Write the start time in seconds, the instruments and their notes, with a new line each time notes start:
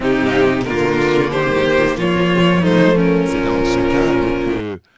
0.00 cello C3, viola C4, violin D#4 G4
0.63 cello D3, viola A#3, violin F4 A#4
1.30 cello D#3, violin G4 C5
1.97 cello F3, violin F4 C#5
2.61 viola A3, violin D#4 C5
2.96 violin C#4 A#4
3.28 cello A#2, viola F3